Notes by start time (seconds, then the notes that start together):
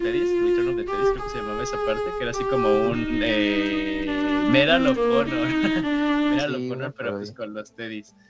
0.00 F4
0.87 G4
1.18 G#4
2.33 G4
2.92 D#4
4.06 D4
4.68 C4
4.96 A#3
5.26 D#4
5.83 D4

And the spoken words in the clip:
Teddies, Return of the Teddies, creo que se llamaba esa parte, que era así como un eh, Medal of Honor. Medal Sí, of Honor, pero pues con los Teddies.